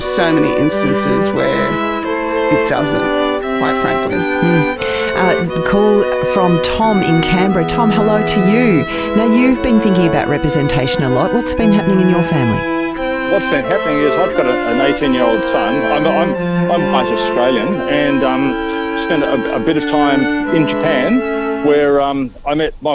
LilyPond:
<<
  \new Staff \with { instrumentName = "violin" } { \time 4/4 \tempo 4 = 88 d''2 e''4 c''4 | d''4 e''4 g''4 fis''4 | dis''2 fis''4 e''4~ | e''2 fis''2~ |
fis''4 gis''2 g''4 | e''4 f''4 g''2 | a''2 g''2~ | g''4 fis''4 e''2 | }
  \new Staff \with { instrumentName = "horn" } { \time 4/4 b'2. a'4 | g'2. c''4 | b'2 fis'4 gis'4~ | gis'4 b'4 cis''4 b'4~ |
b'2. c''4~ | c''4. b'8 c''2~ | c''2~ c''8. ais'16 a'4~ | a'2 b'4 a'4 | }
  \new Staff \with { instrumentName = "clarinet" } { \time 4/4 fis'4 g'4 e'2 | d'4 c'4 d'4 a'8 g'8 | fis'2 b2~ | b4 e'2. |
dis'4 e'2. | a'8 g'8 f'4 e'2 | f'2~ f'8 e'4.~ | e'4 d'2 cis'4 | }
  \new Staff \with { instrumentName = "cello" } { \time 4/4 b4 g4 gis4 a4 | b4 c'4 b4 a4 | b2 dis4 e4~ | e4 gis4 a4 b4~ |
b4 e4 e'4 c'4 | a4 d'4 c'8 ais8 a8 g8 | f8 g8 a8 ais8 c'4 cis'4~ | cis'4 d'4 gis4 a4 | }
>>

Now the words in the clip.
so many instances where it doesn't quite frankly. Mm. Uh, call from Tom in Canberra. Tom, hello to you. Now, you've been thinking about representation a lot. What's been happening in your family? What's been happening is I've got a, an 18 year old son. I'm, I'm, I'm white Australian and um, spent a, a, bit of time in Japan where um, I met my